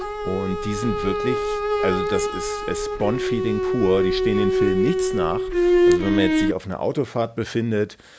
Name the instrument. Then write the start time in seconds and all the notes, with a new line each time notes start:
viola
0.00 G#4
3.01 F#4
5.51 F4
6.00 D#4